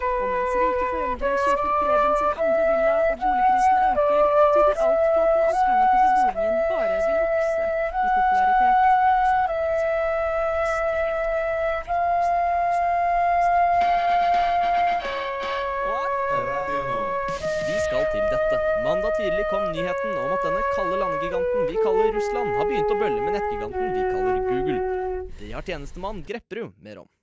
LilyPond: \new Staff \with { instrumentName = "flute" } { \time 4/4 \tempo 4 = 76 b'4. cis''8 d''4 e''4 | fis''4 d''4 e''4 fis''4 | e''2 fis''2 | e''2. f''4~ |
f''2. cis''4~ | cis''2 dis''2~ | dis''4 cis''2 b'8 a'8 | gis'2 fis'2 | }